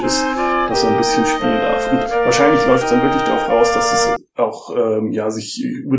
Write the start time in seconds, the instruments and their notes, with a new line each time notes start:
0.00 bassoon C4, clarinet D#4, oboe C5, flute G#5
0.34 clarinet F4, oboe D5
0.69 bassoon A#3, clarinet G4, oboe D#5, flute G5
1.06 clarinet D#4
1.38 bassoon A3, clarinet C5, flute F5
2.08 bassoon A#3, clarinet A#4, oboe D5
2.80 bassoon D#4, oboe D#5, flute G5
3.48 bassoon A#3, oboe D5, flute F5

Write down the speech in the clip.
ist, dass er ein bisschen spielen darf. Und wahrscheinlich läuft es dann wirklich darauf raus, dass es auch ähm, ja sich über